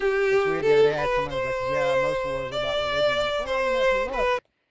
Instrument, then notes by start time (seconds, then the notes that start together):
violin
0.00 G4
0.61 A4
0.97 B4
1.29 C5
2.51 D5
3.45 C5
4.12 B4